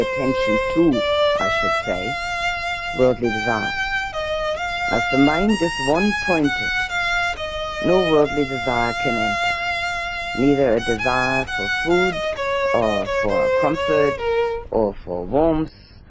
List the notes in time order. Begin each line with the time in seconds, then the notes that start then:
0.00 C5
0.92 D5
1.37 E5
1.82 F5
3.23 G5
4.12 D#5
4.56 F5
5.48 A#5
5.94 G#5
6.44 F#5
6.89 F5
7.36 D#5
8.24 F5
10.78 F#5
10.98 G#5
11.47 F#5
11.90 F5
12.11 D#5
12.36 C#5
12.82 D#5
13.05 C#5
13.28 C5
13.74 C#5
14.17 A#4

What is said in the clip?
attention to, I should say, worldly desires. If the mind is one pointed, no worldly desire can enter. Neither a desire for food, or for comfort, or for warmth,